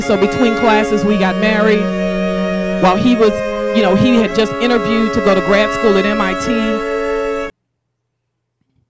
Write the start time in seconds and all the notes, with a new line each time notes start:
0.00 C#4 G#4 C#5 F5
1.06 F#3 A#4 D#5
3.18 G#3 G#4 C5
4.26 C#4 C#5 E5
6.42 A4